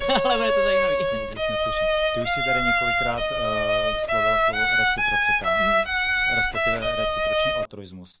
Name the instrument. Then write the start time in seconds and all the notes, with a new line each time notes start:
violin
0.00 C#5
1.36 D#5
2.24 F5
3.17 D#5
4.07 E5
4.52 F#5
4.97 G#5
5.44 E5
5.85 F#5
6.54 E5
6.81 D#5